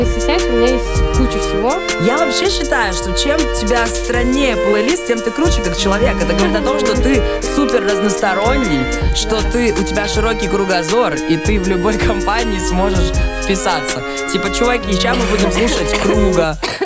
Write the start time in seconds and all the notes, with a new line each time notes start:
0.00 A#3 F4 A#4 D5
0.83 D#3 G4 D#5
1.65 A3 F4 C5 F5
2.46 A#3 A#4 D5
4.10 A3 C5
4.93 A#3 A#4 D5
5.76 G3 D#4 D#5
6.58 G#3 G#4 C5
7.00 A#3 D5
7.41 C4 G4 D#5
7.83 A#3
8.21 G#3 C5 F5
8.64 A#3 D4 A#4
9.03 D#3 D#4 G5
10.70 D#4
11.12 G#5
11.52 D4 F4 A#5
12.31 D#4 F#4
12.37 D#5
12.76 C#4
13.15 C4 G#4 G#5
13.58 F#5
13.98 C#4 C#5 F5
14.81 F#3 A#4 D#5
15.63 G#3 G#4 C5
16.04 F#4